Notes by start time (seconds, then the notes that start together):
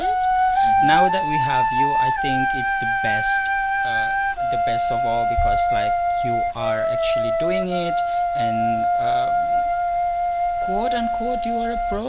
0.00 F#5
0.55 G5
1.08 A5
2.17 G5
4.35 F5
6.56 E5
7.64 F5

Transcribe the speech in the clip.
it. Now that we have you, I think it's the best, uh, the best of all because like you are actually doing it and um, quote unquote you are a pro